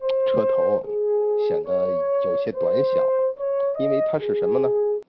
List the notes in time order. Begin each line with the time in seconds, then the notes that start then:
0.00 C5
0.84 G#4
1.64 C#5
2.52 C5
3.36 C#5
3.75 D#5
4.18 G#4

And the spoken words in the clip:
车头显得有些短小，因为它是什么呢？